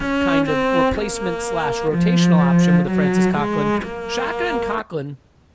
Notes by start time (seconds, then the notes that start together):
0.00 C#4
0.45 C4
0.96 A#3
1.92 F3
2.86 F#3
3.33 G#3
3.83 A#3